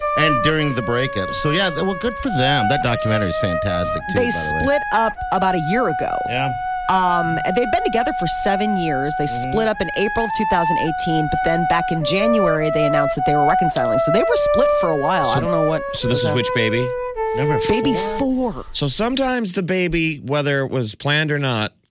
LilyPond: \new Staff \with { instrumentName = "flute" } { \time 4/4 \tempo 4 = 105 d''4 cis''2. | fis''4 dis''2 gis''4~ | gis''4 fis''2.~ | fis''1~ |
fis''4 gis''4 a''4 fis''4~ | fis''4 d''4 e''4 fis''4 | e''4 d''4 cis''4 d''8 cis''8 | b'2 a'2 | }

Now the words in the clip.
and during the breakup. So yeah, well, good for them. That documentary is fantastic too. they by the way. split up about a year ago. Yeah. Um, they'd been together for seven years. They Mm-hmm. split up in April of 2018, but then back in January, they announced that they were reconciling. So they were split for a while. I don't know what. So this is that. which baby? Number baby four? four. So sometimes the baby, whether it was planned or not,